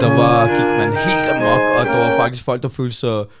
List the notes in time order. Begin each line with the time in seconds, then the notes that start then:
0.00 C#3 F4 C#5 G#5
0.47 D4 A#4
0.93 D#4 G5
1.38 G#3 C5 G#5
1.82 A#3 C#4 A#4 G5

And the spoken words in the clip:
der var, gik man helt amok, og der var faktisk folk, der følte sig